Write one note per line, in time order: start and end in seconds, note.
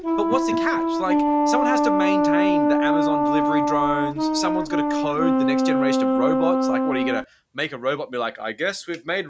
0.00 1.03 E4
1.03 4.13 D4
4.13 4.65 D#4
4.66 5.15 D4
5.15 7.22 C4